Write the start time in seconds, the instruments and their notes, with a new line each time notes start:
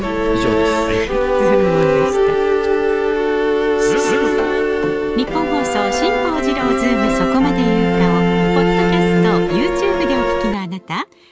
0.00 cello A3, viola E4, violin A4 C#5
1.06 cello B3, viola D4, violin G4 B4
1.62 cello C4
2.12 cello D4, violin A4
3.16 violin F#4
5.28 cello B3, violin G4 F5
6.32 cello C4, viola C4, violin E5
7.38 cello F3, violin A4 F5
8.44 viola F4
9.46 cello A#3, violin A#4 C#5